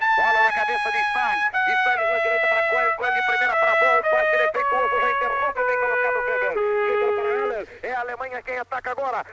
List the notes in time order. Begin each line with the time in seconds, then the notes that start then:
0.00 A5
0.50 G#5
1.52 F#5
1.97 E5
3.01 F#5
3.51 E5
4.02 D#5
4.54 C#5
5.55 B4
6.55 G#4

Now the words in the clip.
Bola na cabeça de Stiles. Stiles na direita para Cohen, Cohen de primeira para Bol, passe defeituoso, já interrompe bem colocado Weber. Weber para Aller, é a Alemanha quem ataca agora.